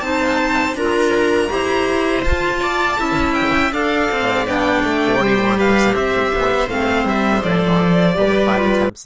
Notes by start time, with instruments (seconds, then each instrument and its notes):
0.00 cello C4, clarinet D#4, viola C5, violin A5
0.74 cello D4, clarinet F4, viola A#4, violin A#5
1.48 cello E4, clarinet G4, viola C5
2.23 cello F4, clarinet F4, violin A5
2.61 viola D5
2.96 cello C#4, clarinet E4, viola E5
3.33 violin G5
3.72 cello D4, clarinet A4, viola D5, violin F5
4.10 cello C4
4.46 cello B3, clarinet D4, violin G5
4.83 cello A3
5.19 cello G3, clarinet G4, viola C5
5.58 viola B4, violin F5
5.94 cello C4, viola C5, violin E5
6.34 cello B3
6.68 cello A3, clarinet C4, violin F5
7.04 cello G3, violin E5
7.42 cello F3, clarinet A4, violin D5
8.14 cello G3, clarinet G4, viola B4
8.55 clarinet F4